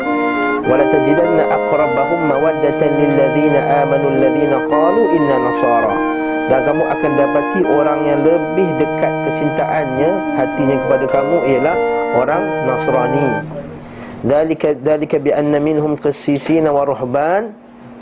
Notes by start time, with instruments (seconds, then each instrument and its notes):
0.00 tuba D4, trombone F4, horn A#4, trumpet F5
0.33 horn G#4
0.60 tuba D#4, trombone D#4, horn G4, trumpet G5
1.22 tuba G#3, horn C5, trumpet F5
1.78 tuba A#3, trombone D4, horn A#4
2.34 tuba D#3, trombone D#4, trumpet G5
4.12 tuba D#4
4.69 tuba D4, trombone F4, trumpet A#5
5.03 trombone D#4
5.16 trombone F4
5.56 trumpet G#5
5.88 tuba D#4, trumpet G5
6.17 trombone D#4
6.73 trumpet G#5
7.02 tuba D4, trombone F4
7.60 tuba D#4, trombone D#4, trumpet G5
8.77 tuba D#3
9.95 tuba D#4
10.24 tuba D4
10.54 tuba C4, horn C5
10.82 tuba A#3
11.10 tuba G#3, trumpet F5
11.69 tuba A#3, trombone D4, horn A#4
12.28 tuba D#3, trombone D#4, trumpet G5
12.86 trombone D4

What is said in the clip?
Wala tajidanna aqrabahum mawaddatan lil ladzina amanu alladzina qalu inna nasara. Dan kamu akan dapati orang yang lebih dekat kecintaannya hatinya kepada kamu ialah orang Nasrani. Dalika dalika bi anna minhum qissisina wa ruhban.